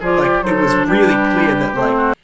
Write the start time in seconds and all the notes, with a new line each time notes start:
0.00 F3 F4 G#4 D5
0.22 G4
0.42 F#3 D#4 A4 C5
0.64 D4
0.86 G3 G4 B4
1.74 A3 C4 C5
1.96 F#4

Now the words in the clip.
like it was really clear that like